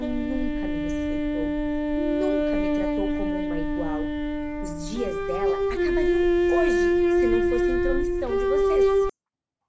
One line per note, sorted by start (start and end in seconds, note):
0.00 4.95 D4
4.95 5.76 G4
5.76 8.26 F4
8.27 9.09 G4